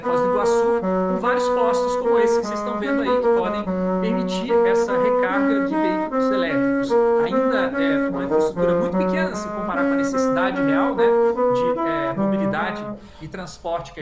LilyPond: \new Staff \with { instrumentName = "bassoon" } { \time 4/4 \tempo 4 = 148 b4 ais4 fis4 b4~ | b4 ais4 gis4 cis'8 b8 | ais8 gis8 fis2 ais4 | b4 cis'4 dis'4 c'4 |
cis'4 ais4 c'4 cis'4 | cis8 dis8 f4 fis4 gis4 | cis'4 c'4 cis'4 ais4 | b4 e'4 g4 gis4 | }